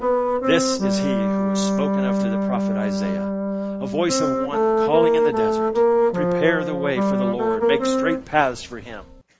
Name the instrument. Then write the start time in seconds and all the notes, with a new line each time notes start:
bassoon
0.00 B3
0.40 C4
0.78 G3
4.07 C4
4.51 A3
4.90 A#3
5.31 A3
5.73 A#3
6.12 F3
6.94 G3
7.37 A3
7.59 A#3
7.78 C4